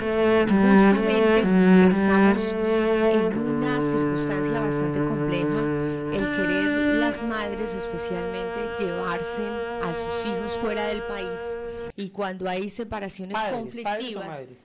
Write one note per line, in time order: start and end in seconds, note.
0.00 0.48 A3
0.49 0.95 G3
0.95 1.43 A3
1.43 1.90 F#3
1.90 2.35 G3
2.35 3.31 A3
3.33 6.19 D3
6.19 7.14 D4
7.14 11.90 A#3